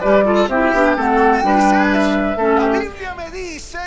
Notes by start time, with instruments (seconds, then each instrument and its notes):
0.00 bassoon G3, clarinet G4, oboe B4, flute D5
0.24 clarinet F4, oboe A4
0.47 bassoon C4, clarinet E4, oboe G4, flute E5
0.73 bassoon B3, clarinet D4
0.96 bassoon A3, clarinet C4, oboe A4, flute F#5
1.39 bassoon G3, clarinet D4, flute G5
1.45 oboe B4
1.91 flute E5
2.36 bassoon A3, clarinet C#4, oboe A4
2.60 oboe G4